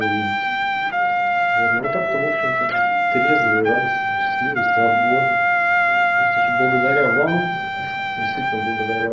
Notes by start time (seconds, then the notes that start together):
0.00 G5
0.91 F5
1.83 E5
2.71 F5
3.64 G5
4.55 F5
7.27 G5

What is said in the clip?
увидеть. Вот, ну а так-то, в общем-то, трезвый, радостный, счастливый, свободный. Потому что благодаря вам, действительно благодаря